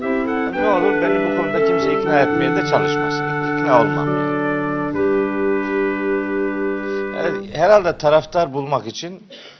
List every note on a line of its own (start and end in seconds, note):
0.00 0.54 C4
0.00 0.51 E4
0.00 0.24 G4
0.00 0.26 E5
0.24 0.49 A4
0.24 0.52 F#5
0.52 0.78 B3
0.52 1.53 D4
0.52 1.53 B4
0.52 0.75 G5
0.75 1.03 A3
0.75 1.00 F#5
1.03 1.53 G3
1.03 2.04 E5
1.53 1.79 A3
1.53 2.01 C#4
1.53 4.93 A4
1.80 2.03 G3
2.01 2.28 F#3
2.01 7.43 D4
2.01 4.05 F#5
2.31 2.55 E3
2.55 4.04 D3
4.04 4.93 F#3
4.04 4.93 D5
4.93 7.45 G3
4.93 7.47 G4
4.93 7.45 B4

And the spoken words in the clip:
Ne olur beni bu konuda kimse ikna etmeye de çalışmasın. İk- İkna olmam yani. Her- Herhalde taraftar bulmak için